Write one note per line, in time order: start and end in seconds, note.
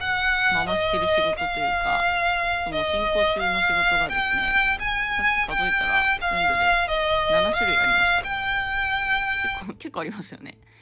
0.00 0.66 F#5
0.66 1.35 D#5
1.37 2.71 F5
2.71 3.39 D#5
3.39 4.08 F5
4.09 4.78 G5
4.79 5.48 G#5
5.50 6.18 G5
6.21 6.87 F5
6.87 7.53 D#5
7.53 8.22 F5
8.24 9.61 G5